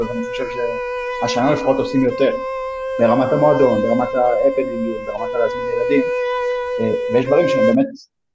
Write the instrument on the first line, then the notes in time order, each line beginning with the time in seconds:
violin
0.01 B4
2.08 C5
5.17 B4
7.25 C5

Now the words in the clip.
אז אני חושב שהשנה לפחות עושים יותר, ברמת המועדון, ברמת האפנינגים, ברמת הלהזמין ילדים, ויש דברים שהם באמת